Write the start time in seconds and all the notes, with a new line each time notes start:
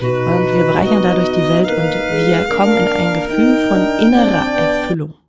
0.00 B2 D#4 F#4 B4
0.85 B3 D#5
1.63 A#3 B4 F5
2.09 G#3
2.48 A#3 D4 A#4
3.28 D#4 G5
3.71 D4
4.11 C4 D4 D5
4.55 B3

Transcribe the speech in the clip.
Und wir bereichern dadurch die Welt und wir kommen in ein Gefühl von innerer Erfüllung.